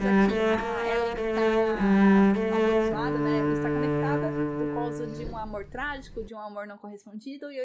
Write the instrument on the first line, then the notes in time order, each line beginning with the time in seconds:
cello
0.00 G3
0.29 A3
0.59 A#3
1.16 A3
1.79 G3
2.35 A3
2.91 D3